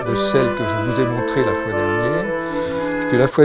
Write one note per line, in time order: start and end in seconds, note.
0.00 0.30 G4
0.00 1.11 B4
0.00 0.55 D5
0.08 0.58 G3
0.32 0.59 F4
0.58 1.12 G#3
0.58 1.69 E4
0.58 0.85 E5
0.86 1.13 D5
1.11 1.67 A3
1.11 2.74 A4
1.11 1.70 C5
1.69 2.22 D3
1.69 2.24 F4
1.69 2.22 D5
2.22 3.30 E3
2.22 2.49 E4
2.22 3.30 B4
2.49 2.62 D4
2.64 2.77 C#4
2.77 3.30 D4
2.77 3.30 G#4